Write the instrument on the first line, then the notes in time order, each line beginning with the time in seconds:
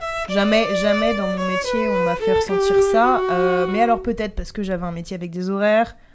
violin
0.00 E5
0.28 D5
1.37 C#5
1.64 B4
2.20 A4
2.48 G4
3.01 F#4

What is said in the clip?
Jamais, jamais dans mon métier on m'a fait ressentir ça. Euh, mais alors peut-être parce que j'avais un métier avec des horaires